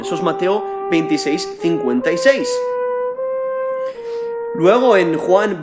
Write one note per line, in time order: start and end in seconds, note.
0.00 1.58 G4
1.58 1.97 G#4
2.00 2.36 C5
2.36 3.15 B4
3.15 3.94 C5
3.95 5.53 A#4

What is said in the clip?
Eso es Mateo 26, 56. Luego en Juan